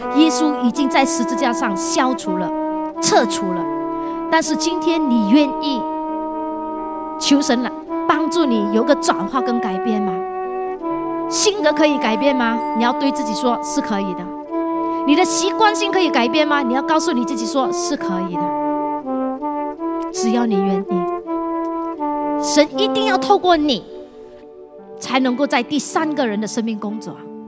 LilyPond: \new Staff \with { instrumentName = "saxophone" } { \time 4/4 \tempo 4 = 82 b4 e'2 dis'4 | e'2 dis'2~ | dis'2~ dis'8. e'4~ e'16~ | e'8. fis'2 e'4 d'16~ |
d'2.~ d'8. e'16~ | e'1 | f'8 e'8 d'4 c'8 d'8 e'8 fis'8 | g'8 f'8 e'4 d'4 c'4 | }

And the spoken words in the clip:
耶稣已经在十字架上消除了、撤除了。但是今天你愿意求神来帮助你有个转化跟改变吗？性格可以改变吗？你要对自己说是可以的。你的习惯性可以改变吗？你要告诉你自己说是可以的。只要你愿意，神一定要透过你，才能够在第三个人的生命工作。